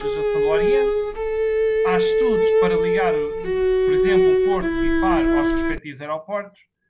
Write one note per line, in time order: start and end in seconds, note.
0.00 1.14 G#4
1.15 3.44 A4
3.44 4.59 F#4
4.61 5.76 E4